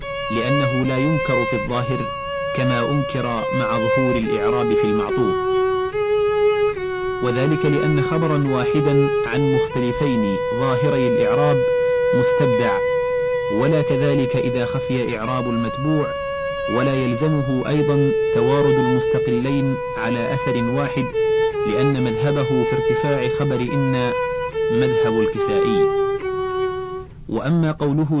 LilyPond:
\new Staff \with { instrumentName = "violin" } { \time 4/4 \tempo 4 = 71 cis''4 c''4 cis''2 | c''4 gis'4 fis'4 gis'4 | fis'2 gis'4 a'8 b'8~ | b'1~ |
b'2 cis''2~ | cis''4 a'2 b'4~ | b'4 a'8 gis'8 a'2 | b'4 a'4 g'4 fis'4 | }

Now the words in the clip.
لأنه لا ينكر في الظاهر كما أنكر مع ظهور الإعراب في المعطوف. وذلك لأن خبرا واحدا عن مختلفين ظاهري الإعراب مستبدع ولا كذلك إذا خفي إعراب المتبوع ولا يلزمه أيضا توارد المستقلين على أثر واحد لأن مذهبه في ارتفاع خبر إن مذهب الكسائي. وأما قوله